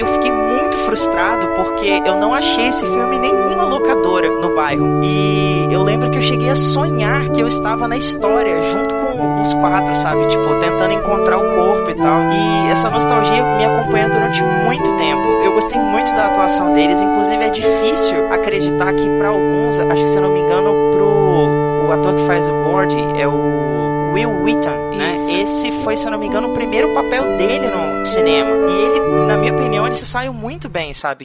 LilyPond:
<<
  \new Staff \with { instrumentName = "flute" } { \time 4/4 \tempo 4 = 64 d''4 e''4 fis''4 d''4 | cis''4 d''2.~ | d''8. e''4 fis''4 e''4 d''16~ | d''8. g''4 fis''4 g''4 a''16~ |
a''8. g''4 fis''4 e''4 fis''16~ | fis''1~ | fis''1~ | fis''4 e''4. d''4. | }
  \new Staff \with { instrumentName = "viola" } { \time 4/4 a'1~ | a'1~ | a'2~ a'16 b'8 cis''4 a'16~ | a'8. b'8 cis''8 d''8 c''8 b'4 cis''16~ |
cis''8. b'4 a'2~ a'16~ | a'1~ | a'1 | b'2 a'2 | }
  \new Staff \with { instrumentName = "saxophone" } { \time 4/4 fis'4 e'4 d'8 e'8 fis'4 | e'4 fis'2.~ | fis'8. cis'4 d'4 e'4 a16~ | a8. e'4 a'4 g'8 fis'8 e'16~ |
e'8. d'2 cis'4 d'16~ | d'1~ | d'1~ | d'2 cis'4 fis'4 | }
  \new Staff \with { instrumentName = "tuba" } { \time 4/4 d'4 cis'4 d'4 fis8 g8 | a4 d2~ d8. d'16~ | d'8. a4 d4 a4 fis16~ | fis8. e4 d4 e4 g16~ |
g16 a8 b8 cis'8 d'4 a4 d16~ | d1~ | d2 d'4. cis'8 | b8 a8 g4 a4 d4 | }
>>